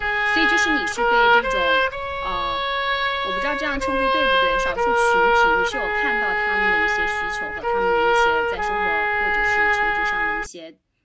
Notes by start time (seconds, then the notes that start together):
0.00 G#4
0.97 A#4
1.42 C5
1.90 C#5
3.80 C5
4.76 A#4
5.71 G#4
7.62 A#4
8.57 G#4